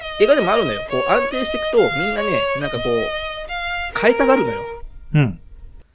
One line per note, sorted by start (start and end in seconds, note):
0.00 0.87 D#5
0.89 1.31 C#5
1.31 1.75 D#5
1.77 2.17 F5
2.17 2.60 C#5
2.60 3.47 D#5
3.48 3.92 F5
3.93 4.80 A#4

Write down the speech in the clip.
映画でもあるのよこう安定していくとみんなねなんかこう変えたがるのようん。